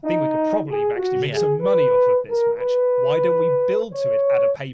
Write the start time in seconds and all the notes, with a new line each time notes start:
0.03 D#4
0.69 G#4
0.96 F#4
1.32 G#4
1.59 B4
2.29 A#4
2.57 B4
3.91 C#5